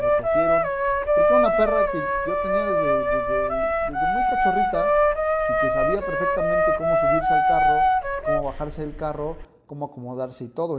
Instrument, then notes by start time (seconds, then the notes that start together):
flute
0.00 D5
0.23 E5
0.63 C#5
1.06 D5
1.45 E5
1.66 D5
1.86 C#5
2.26 D5
3.49 E5
3.92 F#5
4.73 D5
5.14 D#5
5.99 C#5
6.37 D#5
6.79 E5
7.20 F#5
8.01 C#5
8.23 D#5